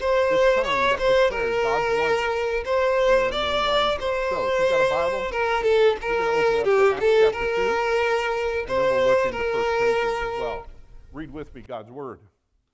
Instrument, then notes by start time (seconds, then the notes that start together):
violin
0.00 C5
0.63 C#5
0.98 C5
1.30 A#4
2.65 C5
3.31 D5
3.99 C5
5.31 A#4
5.63 A4
6.01 A#4
6.64 G4
7.00 A4
7.32 A#4
8.67 C5
9.31 A#4